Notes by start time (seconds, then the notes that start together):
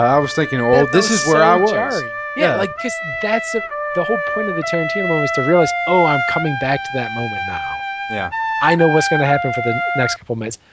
0.00 D5
2.77 E5
3.69 D5
4.61 E5
5.53 F5
6.44 G5
8.31 A5
8.78 G5
9.25 F5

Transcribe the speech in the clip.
I was thinking, oh, That- that this was is where so I was. jarring. Yeah, Yeah. like because that's a, the whole point of the Tarantino moment is to realize, oh, I'm coming back to that moment now. Yeah. I know what's going to happen for the next couple minutes.